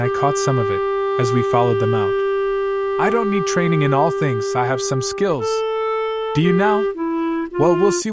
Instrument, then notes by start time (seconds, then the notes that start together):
clarinet
0.00 G4
5.37 A4
6.41 G4
6.94 E4
7.50 F4